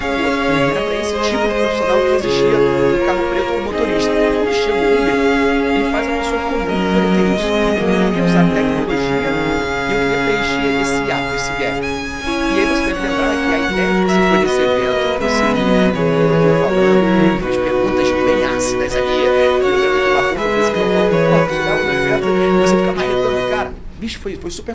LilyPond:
<<
  \new Staff \with { instrumentName = "violin" } { \time 4/4 \tempo 4 = 81 f''4 dis''2 cis''4~ | cis''4 dis''4 f''2~ | f''4 dis''2. | f''1 |
gis''4. fis''4. e''8 dis''8~ | dis''8 e''8 dis''8 cis''2 b'8~ | b'4. dis''4 fis''4 e''8 | dis''8 cis''8 fis''4 cis''4 dis''4 | }
  \new Staff \with { instrumentName = "violin" } { \time 4/4 cis''4. c''16 ais'16 c''4 gis'4 | ais'4 gis'2. | ais'2 gis'2~ | gis'1~ |
gis'8 cis''2 ais'4 b'8~ | b'2~ b'8 ais'4 fis'8~ | fis'4. b'4 cis''4 b'8~ | b'2 ais'4 b'4 | }
  \new Staff \with { instrumentName = "viola" } { \time 4/4 gis'2~ gis'8 fis'8 f'4~ | f'4 dis'4 cis'2~ | cis'2 c'8 ais8 c'4 | cis'1~ |
cis'8 e'4 cis'4 fis'4.~ | fis'8 b4 gis'4 fis'8 e'8 dis'8~ | dis'4. fis'2 gis'8~ | gis'4 fis'2. | }
  \new Staff \with { instrumentName = "cello" } { \time 4/4 cis'4 gis2 cis4 | ais4 c'4 cis'2 | ais4 fis4 gis8 fis8 f8 dis8 | cis8 dis8 cis2.~ |
cis8 cis'4 ais4 fis4 b8 | ais8 gis8 fis8 e4 fis4 b,8~ | b,4. b4 ais4 gis8 | fis8 e8 dis8 cis8 fis4 b,4 | }
>>